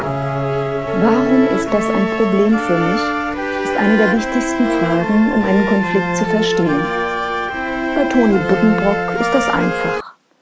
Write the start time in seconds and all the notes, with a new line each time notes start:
0.00 C#3 C#4 G#4 E5
0.82 C#4 A4
1.25 E4
1.66 A3 A4 C#5
2.50 D4 D5 F5
3.33 G4 B4 G5
3.74 F4
4.15 C4 E4 C5
4.59 A#3
5.00 A3 F4 A5
5.42 G3 A#4
5.82 F3 C5
6.25 A4
6.65 A#3 D5 G5
7.49 C4 E4 C5
8.30 F3 A4 F5
9.14 A#3 A#4 D5
9.57 G#4 C5